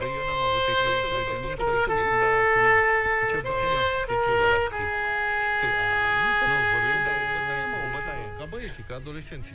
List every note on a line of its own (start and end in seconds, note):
0.00 1.56 C5
1.58 1.88 A#4
1.88 3.44 A4
3.44 4.07 C5
4.07 4.70 A#4
4.71 8.46 G#4